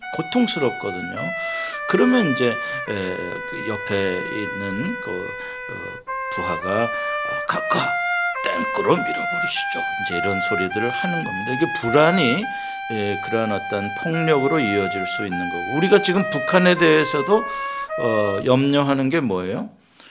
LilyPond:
\new Staff \with { instrumentName = "trumpet" } { \time 4/4 \tempo 4 = 104 fis''2 e''4 d''4~ | d''4 b'2.~ | b'2~ b'8 c''4 d''8~ | d''4 dis''8 f''4 c''4 f''8~ |
f''8 g''4 f''4 g''4 gis''8~ | gis''8 f''4 g''2~ g''8~ | g''8 f''2 g''4. | dis''4 c''4 cis''4 dis''4 | }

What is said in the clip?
고통스럽거든요. 그러면 이제 그 옆에 있는 그 어, 부하가 가까 아, 땡끄러 밀어버리시죠. 이제 이런 소리들을 하는 겁니다. 이게 불안이 예, 그러한 어떤 폭력으로 이어질 수 있는 거고 우리가 지금 북한에 대해서도 어, 염려하는 게 뭐예요?